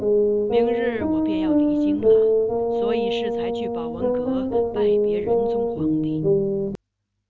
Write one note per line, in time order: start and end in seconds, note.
0.00 0.49 G#3
0.49 0.99 A#3
1.00 1.47 D#4
1.47 1.97 D4
2.02 2.48 A3
2.48 3.98 A#3
4.00 4.25 B3
4.25 4.50 C4
4.51 4.73 A#3
4.73 5.23 G#3
5.26 5.76 A#3
5.76 6.22 D#3
6.22 6.72 G3